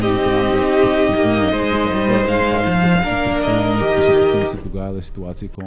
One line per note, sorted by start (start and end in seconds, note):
0.00 1.12 C4
0.00 3.03 D#4
0.00 1.50 G4
0.00 2.26 D#5
1.15 1.52 A#3
1.50 1.89 G#3
1.50 3.00 C5
1.93 2.25 G3
2.25 2.63 G#3
2.25 3.40 F5
2.65 3.03 F3
3.02 3.78 A#3
3.02 3.79 D4
3.02 4.52 A#4
3.41 4.54 D#5
3.79 4.55 D#3
3.79 4.54 G4